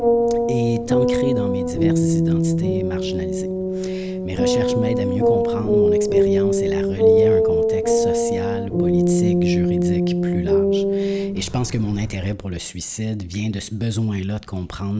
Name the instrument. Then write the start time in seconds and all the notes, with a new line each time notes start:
tuba
0.00 A#3
0.88 B3
1.75 E3
2.60 F#3
4.37 B3
5.19 A#3
5.65 G#3
6.10 G3
6.97 A3
7.83 A#3
8.73 F3
10.45 G3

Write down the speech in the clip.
est ancré dans mes diverses identités marginalisées. Mes recherches m'aident à mieux comprendre mon expérience et la relier à un contexte social, politique, juridique plus large. Et je pense que mon intérêt pour le suicide vient de ce besoin-là de comprendre